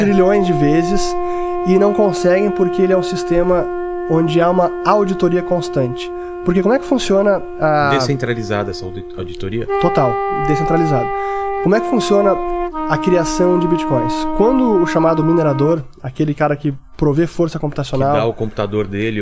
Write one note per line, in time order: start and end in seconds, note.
0.02 9.66 F4
9.66 11.69 G4
11.69 12.69 F4
12.69 15.74 D#4